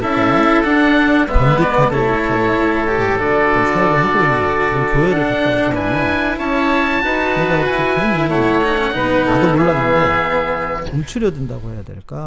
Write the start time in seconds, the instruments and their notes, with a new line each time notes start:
0.00 bassoon C#4, cello E4, oboe A4 E5
0.63 bassoon D4, cello D4, oboe F#5
1.27 bassoon G#3, cello B3, oboe B4 E5
1.60 oboe D5
1.88 bassoon A3, cello E4, oboe A4 C#5
2.57 bassoon A2
2.87 cello G4
3.18 bassoon D3, cello F#4, oboe D5
5.08 cello D4, bassoon D4, oboe F#5
5.74 cello E4, oboe B4 G#5
6.38 bassoon C#4, oboe C#5 A5
7.01 bassoon D#4, cello F#4, oboe B4
7.65 bassoon E4, oboe G#5
7.98 cello E4
8.28 bassoon A3, oboe C#5 F#5
8.63 cello D#4
8.77 cello C#4
8.91 bassoon B3, cello D#4, oboe B4
9.26 oboe A4
9.57 bassoon E3, cello B3, oboe G#4 E5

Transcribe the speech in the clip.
있거나 번듯하게 이렇게 어떤 사역을 하고 있는 그런 교회를 갔다 오고 나면 내가 이렇게 괜히 나도 몰랐는데 움츠려든다고 해야 될까